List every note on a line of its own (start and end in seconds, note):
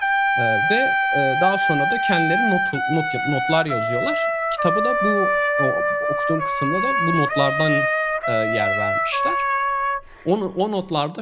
0.00 2.73 G5
2.73 3.64 F#5
3.69 4.57 E5
4.57 6.39 D5
6.39 7.29 C#5
7.29 8.20 D#5
8.22 9.11 E5
9.11 10.02 C#5